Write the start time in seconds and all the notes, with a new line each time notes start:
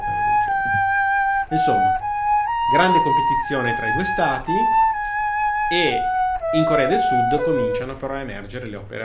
0.00 G#5
0.47 G5
1.48 F#5
2.00 G#5
2.46 A#5
3.42 G#5
4.46 A5
4.92 G#5
5.89 F#5
6.40 E5
6.89 F#5
7.37 B4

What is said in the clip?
cosa del genere. Insomma, grande competizione tra i due stati e in Corea del Sud cominciano però a emergere le opere